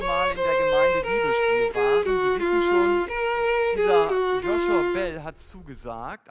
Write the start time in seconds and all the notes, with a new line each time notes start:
0.00 C#5
0.36 C5
1.03 A#4
1.74 G#4
2.05 F#4
2.39 F4
3.08 A#4
3.76 G#4
4.09 F#4
4.42 F4